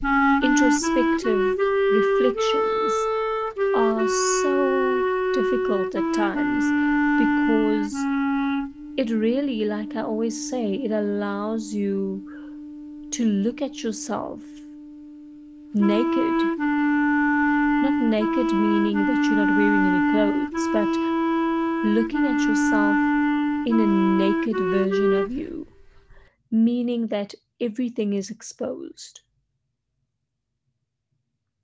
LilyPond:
\new Staff \with { instrumentName = "clarinet" } { \time 4/4 \tempo 4 = 76 cis'8 d'8 e'8 fis'8 g'4 a'4~ | a'8 g'8 fis'2~ fis'8 e'8 | d'2 cis'4 d'4~ | d'1~ |
d'1 | e'4 d'2 e'4 | d'2 e'2 | d'2 e'4 fis'8 g'8 | }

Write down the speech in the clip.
introspective reflections are so difficult at times because it really, like I always say, it allows you to look at yourself naked. Not naked meaning that you're not wearing any clothes, but looking at yourself in a naked version of you, meaning that everything is exposed.